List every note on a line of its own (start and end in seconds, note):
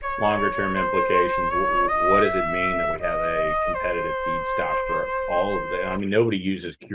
0.01 0.75 C#5
0.75 1.50 C5
1.50 1.88 C#5
1.88 2.22 D#5
2.22 2.97 E5
3.00 3.73 D#5
3.73 5.98 C5